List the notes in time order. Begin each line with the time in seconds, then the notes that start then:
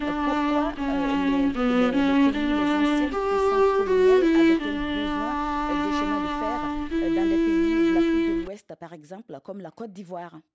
0.00 D4
0.77 C#4
1.55 B3
1.92 C#4
2.33 D4
3.12 G4
3.87 F#4
4.21 E4
4.59 D4
6.90 E4